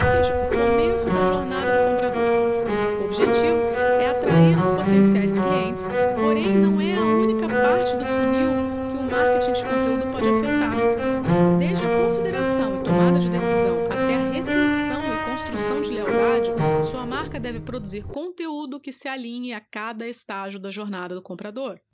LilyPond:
\new Staff \with { instrumentName = "double bass" } { \time 4/4 \tempo 4 = 112 b4 ais4 fis4 b4 | ais4 gis4 ais4 b4 | e8 fis8 g4 fis4 b8 a8 | g4 a4 b4 c'4~ |
c'4 b4 c'4 a8 d'8 | ais8 c'8 f4 ais4 c'4 | f4 ais4 c'4 d'4 | dis'4 gis4 ais4 dis4 | }